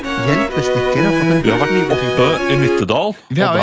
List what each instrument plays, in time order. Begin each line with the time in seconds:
0.00 cello A#3, viola C#4, violin C#5 F#5
0.27 violin E5
0.48 cello B3, viola F#4, violin B4 D#5
0.95 cello E3, viola E4, violin G#5
1.41 cello D#4, viola F#4, violin A#4 F#5
1.89 cello B3, violin D#5 G#5
2.36 cello C#4, viola F4, violin C#5
2.62 violin G#4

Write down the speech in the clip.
Hjelpestikker har fått en Vi har helt vært ny oppe i Nittedal, Vi har, og